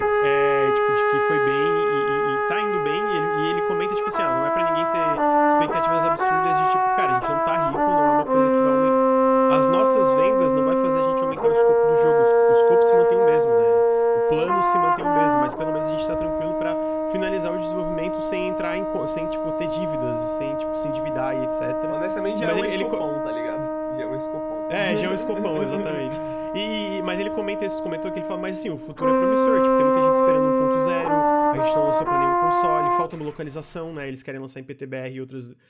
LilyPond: \new Staff \with { instrumentName = "trombone" } { \time 4/4 \tempo 4 = 58 gis'1 | e'4 d'8 e'8 fis'4 e'8 d'8 | c'2. ais4~ | ais2 f'8 d'8 dis'4~ |
dis'1~ | dis'1~ | dis'1 | c'2 d'8 dis'8 f'4 | }